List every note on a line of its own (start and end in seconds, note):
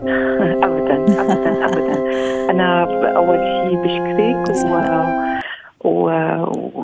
0.00 2.83 C4
0.00 2.83 G4
0.00 5.41 C5
0.00 2.82 E5
2.82 3.25 G#3
2.82 3.68 C4
2.82 3.69 F5
3.25 3.68 G3
3.68 4.53 F3
3.68 4.54 F4
3.68 4.56 G#5
4.53 5.39 C4
4.53 5.41 E4
4.53 5.41 G5